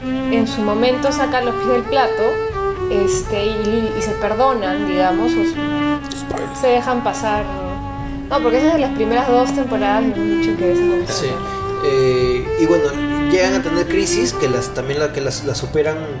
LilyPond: \new Staff \with { instrumentName = "viola" } { \time 4/4 \tempo 4 = 130 c'4 cis'4 d'4 g'4 | a'4. g'8 fis'4 a'4~ | a'2 d'4 e'4 | d'4 cis'2.~ |
cis'2 dis'4 cis'4~ | cis'4 c'4 e'4 f'4 | g'2. a'4 | d'4 c'8 d'8 e'8 f'8 g'4 | }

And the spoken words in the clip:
en su momento saca los pies del plato este, y, y se perdonan, digamos, o se dejan pasar. No, porque esas de las primeras dos temporadas y hemos dicho que esas vamos a Sí. Eh, y bueno, llegan a tener crisis que las también la, que las, superan,